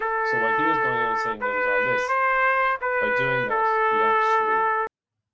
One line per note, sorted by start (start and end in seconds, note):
0.00 1.38 A4
1.40 2.08 B4
2.08 2.78 C5
2.81 3.49 B4
3.49 4.87 A4